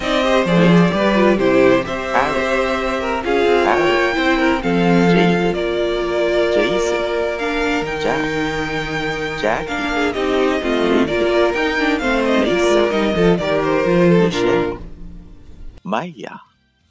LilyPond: <<
  \new Staff \with { instrumentName = "violin" } { \time 4/4 \tempo 4 = 130 dis''4 d''2 c''4 | e''2. f''4 | g''2 f''2 | d''1 |
f''4 g''2.~ | g''4 f''4 dis''2 | d''4 g''4 f''8 dis''8 d''4 | dis''4 d''8 c''4. ais'4 | }
  \new Staff \with { instrumentName = "violin" } { \time 4/4 d''8 c''4. b'4 g'4 | c''2~ c''8 ais'8 gis'4 | cis''4 c''8 ais'8 a'2 | ais'1~ |
ais'1~ | ais'4. gis'8 g'4 f'4 | ais'2 c''4 ais'4~ | ais'8 a'8 ais'4. a'8 f'4 | }
  \new Staff \with { instrumentName = "viola" } { \time 4/4 dis'8 g'8 gis'4 g'8 f'8 e'4 | g'2. f'4~ | f'4 e'4 c'4 f'4~ | f'1 |
d'4 dis'2.~ | dis'4 d'4 dis'4 c'4 | f'4 dis'8 d'8 c'4 f'4 | dis'8 f'8 g'4 f'8. dis'16 d'4 | }
  \new Staff \with { instrumentName = "cello" } { \time 4/4 c'4 f4 g4 c4 | c'2. cis'8 c'8 | ais4 c'4 f2 | ais1~ |
ais4 dis2.~ | dis4 ais4 c'4 a4 | ais4 dis'4 a4 ais8 gis8 | g8 f8 dis4 f4 ais,4 | }
>>